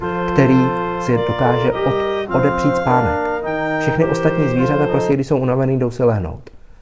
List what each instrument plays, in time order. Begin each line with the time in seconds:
0.00 tuba F3, trombone F4, horn A4, clarinet C5
1.11 tuba A#3, horn A#4, clarinet D5
1.41 tuba A3
1.70 tuba G3, trombone G4, clarinet D#5
2.27 tuba F3, trombone C4, horn C5, clarinet F5
2.86 tuba A#3, trombone D4, horn A#4
3.41 tuba D#3, trombone D#4, clarinet G5
4.00 tuba E3, trombone G4, clarinet C5
4.57 tuba F3, trombone F4, horn A4
4.87 trombone D#4